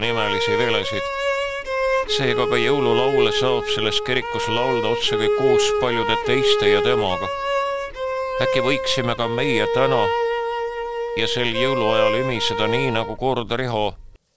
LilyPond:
\new Staff \with { instrumentName = "violin" } { \time 4/4 \tempo 4 = 146 ais'2 cis''2 | c''4 gis'2.~ | gis'2~ gis'16 ais'4.~ ais'16~ | ais'16 gis'2 ais'4 gis'8.~ |
gis'4~ gis'16 cis''2 c''8.~ | c''2~ c''16 ais'4.~ ais'16~ | ais'1 | c''2 ais'2 | }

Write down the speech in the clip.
nimelisi vilesid. seega ka jõululaule saab selles kirikus laulda otsekui koos paljude teiste ja temaga. äkki võiksime ka meie täna ja sel jõuluajal ümiseda nii, nagu kord Riho